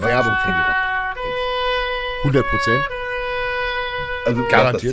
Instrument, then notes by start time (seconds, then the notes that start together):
oboe
0.02 F#4
1.15 B4
2.34 C#5
2.89 B4
4.35 A#4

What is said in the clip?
macht Werbung von mir. Jetzt. 100 Prozent? Also Garantiert.